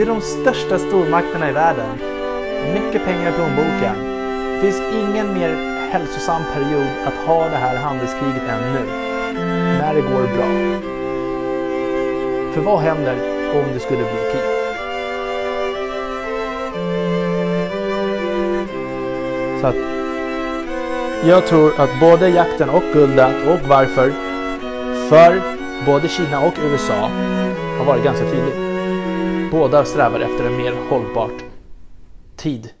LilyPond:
<<
  \new Staff \with { instrumentName = "violin" } { \time 4/4 \tempo 4 = 61 a'2 d''4 f''4 | e''4. f''8 g''4. f''8 | e''4 f''8 e''8 d''4 c''4~ | c''4 d''4 f''2 |
e''4 d''2 c''4 | e''4 fis''2 e''4 | fis''8 e''8 dis''8 e''8 fis''4 e''8 dis''8 | cis''2 b'2 | }
  \new Staff \with { instrumentName = "violin" } { \time 4/4 fis'2 g'2~ | g'1~ | g'4 c''8 a'8 b'4 g'4~ | g'2 c''4 d''4~ |
d''8 c''4. b'4 g'4~ | g'4 c''4 b'8 a'8 gis'4 | fis'2. b'4~ | b'4 ais'4 fis'2 | }
  \new Staff \with { instrumentName = "viola" } { \time 4/4 d'2~ d'8 c'8 d'8 b8 | c'2 d'2 | c'2 g'8 f'8 e'4~ | e'4 d'4 a'4 g'4~ |
g'8 a'16 ais'16 a'4 g'8 f'8 e'4~ | e'2 dis'4 e'4 | cis'4 b4 cis'4 b4 | gis'4 fis'8 e'8 dis'2 | }
  \new Staff \with { instrumentName = "cello" } { \time 4/4 d4 d'8 c'8 b8 a8 b8 g8 | c'2 b2 | c'8 b8 a8 f8 g4 c4~ | c4 b4 a4 b4 |
c'4 f4 g4 c4 | c'4 b8 a8 b4 cis'4 | ais4 b4 ais4 gis8 fis8 | e4 fis4 b,2 | }
>>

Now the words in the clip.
är de största stormakterna i världen. Mycket pengar i plånboken. Det finns ingen mer hälsosam period att ha det här handelskriget än nu. När det går bra. För vad händer om det skulle bli krig? Så att jag tror att både jakten och guldet och varför för både Kina och USA har varit ganska tydlig. Båda strävar efter en mer hållbart tid